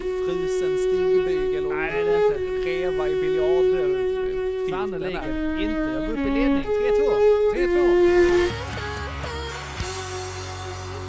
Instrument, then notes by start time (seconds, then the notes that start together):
viola
0.00 F#4
1.89 G#4
2.35 F#4
5.20 D#4
6.14 C#4
6.64 G#4
7.55 F4